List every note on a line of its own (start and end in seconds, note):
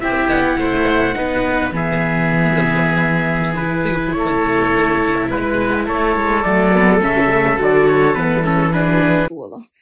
0.00 0.27 C4
0.00 1.14 E4
0.00 0.58 G4
0.00 0.29 E5
0.27 0.56 B3
0.27 1.73 F#5
0.57 1.14 A3
0.57 1.16 C5
1.14 1.71 B3
1.14 1.71 D#4
1.14 1.74 B4
1.71 4.14 E3
1.71 3.57 B3
1.71 4.17 G#4
1.71 3.55 E5
3.55 6.43 E4
3.55 4.12 B4
4.12 5.28 A3
4.12 5.30 A4
4.12 5.26 C#5
5.30 5.87 G#3
5.30 5.87 B4
5.30 5.85 B4
5.85 6.15 A3
5.85 8.71 A4
5.85 6.42 C#5
6.15 6.44 G#3
6.42 7.01 F#3
6.42 6.72 A3
6.42 7.00 D5
6.74 7.00 B3
7.00 7.58 C#3
7.00 7.29 C#4
7.00 7.60 E5
7.31 7.56 A3
7.56 8.16 D3
7.56 8.13 F#4
7.56 7.87 D5
7.87 8.14 C#5
8.14 9.28 E3
8.14 8.43 B3
8.14 8.43 B4
8.43 8.72 C#4
8.43 8.72 A4
8.71 9.28 D4
8.71 9.28 G#4
8.71 9.28 B4